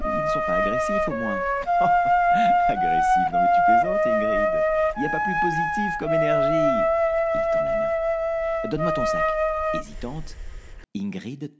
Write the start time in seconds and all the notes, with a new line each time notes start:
0.00 D#5
1.09 C#5
1.65 F5
2.74 F#5
3.31 F5
3.83 D#5
4.94 G#5
6.02 E5
8.75 D#5